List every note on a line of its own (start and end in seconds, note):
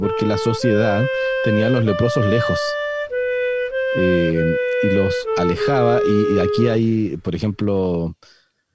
0.00 0.59 A4
0.59 1.83 C5
1.85 3.09 D5
3.09 3.70 B4
3.70 4.32 C5
4.33 5.24 B4
5.24 5.55 A4
5.56 6.79 G#4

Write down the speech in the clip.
Porque la sociedad tenía a los leprosos lejos. Eh, y los alejaba, y, aquí hay, por ejemplo,